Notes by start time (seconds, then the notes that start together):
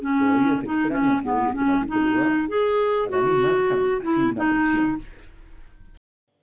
0.00 C#4
0.65 D#4
0.90 C#4
1.23 B3
1.53 C#4
1.87 D#4
2.48 G#4
3.09 F#4
4.02 E4
4.36 D#4